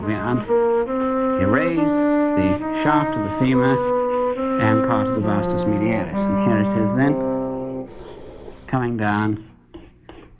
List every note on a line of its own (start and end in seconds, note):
0.00 0.43 G#3
0.47 0.85 A#3
0.85 1.72 C4
1.75 2.59 D4
2.59 3.46 D#4
3.51 4.34 B3
4.34 5.20 C4
5.20 6.07 F3
6.11 6.98 G3
6.98 7.85 C3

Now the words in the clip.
We erase the shaft of the femur and part of the vastus medialis. And here it is then, coming down